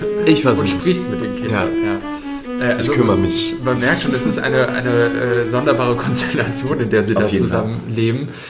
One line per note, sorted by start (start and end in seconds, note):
0.00 0.40 G#3
0.42 0.80 C#4
0.80 1.60 B3
1.60 2.00 E4
2.01 2.21 D4
2.21 2.42 C#4
2.44 2.81 B3
2.81 3.61 E4
3.62 3.82 D4
3.83 4.02 C#4
4.02 4.42 B3
4.45 4.65 A3
4.65 4.82 B3
4.82 5.21 C#4
5.21 5.41 F#4
5.44 5.54 E4
5.54 5.64 D4
5.64 5.82 E4
5.82 5.92 D4
5.92 6.02 C#4
6.04 6.44 B3
6.44 6.84 C#4